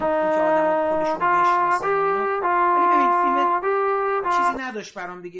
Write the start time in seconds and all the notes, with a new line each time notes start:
0.00 D#4
1.20 F4
1.82 G4
2.42 F4
3.62 G4
4.23 F4